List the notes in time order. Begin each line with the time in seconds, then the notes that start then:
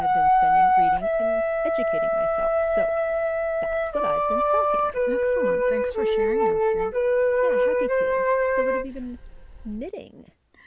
0.00 F#5
0.99 E5
3.93 D5
4.94 B4
5.94 A4
6.92 B4
7.88 C5